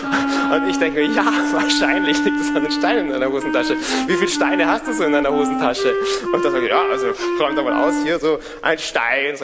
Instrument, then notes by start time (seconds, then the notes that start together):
clarinet
0.00 C#4
0.96 D4
3.37 D#4
3.85 C4
4.07 F4
4.31 D4
4.81 D#4
5.00 D4
5.26 C4
5.74 G4
6.21 F4
6.68 G4
7.18 F4
7.44 D#4
7.64 D4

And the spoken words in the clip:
Und ich denke mir, ja, wahrscheinlich liegt es an den Steinen in deiner Hosentasche. Wie viele Steine hast du so in deiner Hosentasche? Und dann sage ich, ja, also räumt da mal aus, hier so ein Stein, so